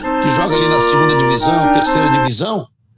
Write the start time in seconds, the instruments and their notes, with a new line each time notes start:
0.00 bassoon C4, clarinet D#4, oboe C5, flute A5
0.47 bassoon A#3, clarinet F4, oboe D5, flute A#5
1.39 bassoon D#4, clarinet D#4, oboe A#4, flute G5
1.61 bassoon D4
1.84 bassoon C4, oboe C5, flute A5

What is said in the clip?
que joga ali na segunda divisão, terceira divisão,